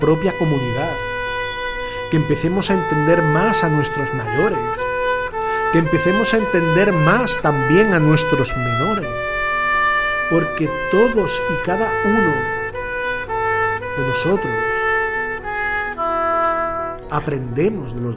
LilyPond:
\new Staff \with { instrumentName = "oboe" } { \time 4/4 \tempo 4 = 113 b'1~ | b'4 a'2. | gis'8 a'8 b'4 a'4 c''4 | b'4 c''8 b'8 a'4 b'4 |
e''4 d''2. | c''4 b'4 a'2 | b'4 a'4 b'4 a'4~ | a'4 gis'4 e'2 | }